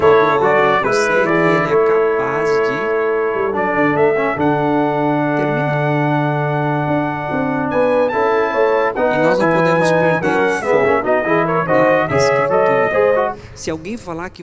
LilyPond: <<
  \new Staff \with { instrumentName = "trumpet" } { \time 4/4 \tempo 4 = 144 cis''4 d''4 b'4 d''4 | cis''1~ | cis''8 d''4 e''4 fis''4.~ | fis''1~ |
fis''2~ fis''8 gis''4 a''8~ | a''4. fis''4 gis''4.~ | gis''8 fis''4 e''4 dis''4 cis''8 | dis''4 e''4 dis''2 | }
  \new Staff \with { instrumentName = "horn" } { \time 4/4 a'2 b'4 gis'4 | a'1~ | a'1~ | a'1~ |
a'2~ a'8 b'4 a'8~ | a'8 cis''4 b'2~ b'8~ | b'8 ais'4 gis'4 fis'8 gis'8 ais'8 | c''4 cis''2 c''4 | }
  \new Staff \with { instrumentName = "trombone" } { \time 4/4 e'4 fis'4 e'2~ | e'1~ | e'8 d'4. cis'8 d'4.~ | d'1~ |
d'2.~ d'8 e'8~ | e'4. dis'4 e'4 dis'8~ | dis'8 cis'4 b8 cis'8 dis'8 e'4 | fis'4 gis'4 a'4 gis'8 fis'8 | }
  \new Staff \with { instrumentName = "tuba" } { \time 4/4 a4 fis4 gis4 e4 | a1 | g8 fis8 d8 a4 d4.~ | d1~ |
d8 d'4 c'4 b4 cis'8~ | cis'8 a4 b4 e4.~ | e8 fis4 gis8 ais8 b8 e4 | dis4 cis4 fis4 gis4 | }
>>